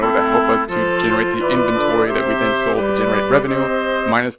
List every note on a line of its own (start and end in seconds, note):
0.00 0.68 A3
0.00 0.67 C4
0.00 0.67 E4
0.00 0.67 A4
0.67 1.36 F3
0.67 2.05 F4
0.67 1.36 A4
0.67 1.40 C5
1.38 1.73 E3
1.38 2.08 B4
1.38 2.06 D5
1.73 2.07 D3
2.05 2.77 C3
2.05 4.12 G4
2.05 2.76 C5
2.05 2.75 E5
2.75 3.44 G3
2.75 3.45 B4
2.75 3.44 D5
3.44 4.12 C4
3.44 4.12 C5
3.44 4.12 D#5